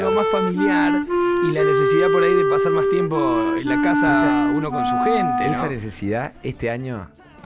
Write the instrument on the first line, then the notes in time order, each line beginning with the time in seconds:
clarinet
0.00 A4
0.53 D4
1.06 F4
1.55 G4
3.10 E4
3.62 D4
4.66 B3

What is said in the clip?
lo más familiar y la necesidad por ahí de pasar más tiempo en la casa Esa- uno con su gente, ¿no? Esa necesidad este año